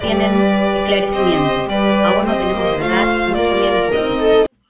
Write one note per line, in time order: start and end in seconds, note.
0.00 1.12 G3
0.00 2.80 G4
0.00 1.13 B4
0.00 1.11 D5
1.12 1.67 C4
1.12 1.69 C5
1.12 1.68 D#5
1.67 2.23 G3
1.67 2.24 B4
1.67 2.25 D5
2.24 2.53 C4
2.24 3.36 C5
2.24 2.80 D#5
2.53 2.80 A#3
2.80 3.35 A3
2.80 3.92 F4
2.80 3.34 F5
3.34 3.91 A#3
3.34 4.19 A#4
3.34 3.90 D5
3.92 4.46 C4
3.92 4.46 D#4
3.92 4.46 D#5
4.19 4.46 A4